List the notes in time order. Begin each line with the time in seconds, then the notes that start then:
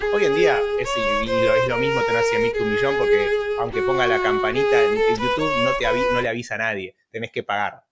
0.00 G#4
0.84 C#5
1.26 C5
1.68 A#4
2.53 G#4
3.72 F#4
4.53 G#4
4.96 A4
5.18 B4
5.39 C#5
5.82 B4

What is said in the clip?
Hoy en día es, y lo, es lo mismo tener 100.000 que un millón porque aunque ponga la campanita, YouTube no, te no le avisa a nadie, tenés que pagar,